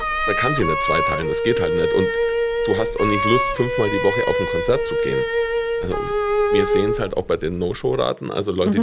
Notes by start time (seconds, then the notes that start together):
0.00 D#5
0.62 C#5
1.22 A#4
2.98 C#5
3.55 B4
4.72 A#4
5.91 G#4